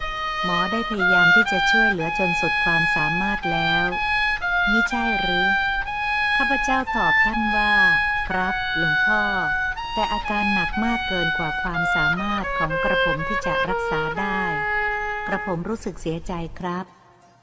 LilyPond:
\new Staff \with { instrumentName = "oboe" } { \time 4/4 \tempo 4 = 123 dis''2 f''4 g''4 | gis''2. g''4 | gis''4 f''4 g''2 | gis''2 a''4 gis''4~ |
gis''4 fis''2. | ais''4 gis''4 fis''2 | f''4 dis''8 cis''8 c''4 cis''8 c''8 | ais'4 gis'2. | }